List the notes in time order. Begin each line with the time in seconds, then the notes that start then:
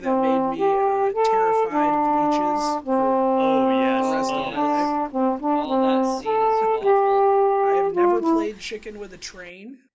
0.00 C4
0.56 G4
1.12 A4
1.68 D4
2.83 C4
4.52 D4
5.10 C4
5.39 D4
5.65 C4
6.24 A4
6.80 G4
7.91 F4
8.19 E4